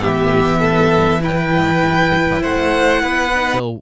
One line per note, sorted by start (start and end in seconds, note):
0.00 2.43 E3
0.00 1.20 B3
0.00 0.58 G4
0.00 1.23 E5
0.58 1.19 A4
1.20 3.29 E4
1.20 2.41 B4
1.20 2.43 G5
2.41 3.03 A3
2.41 3.01 C5
2.41 3.60 F#5
3.02 3.60 B3
3.02 3.60 B4
3.35 3.60 D#4